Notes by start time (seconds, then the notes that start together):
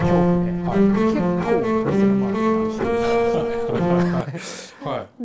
0.00 F3
0.70 G3
0.95 A3
1.17 F3
1.43 A#3
1.62 A3
1.89 G3
2.33 A3
2.83 A#3
3.78 F3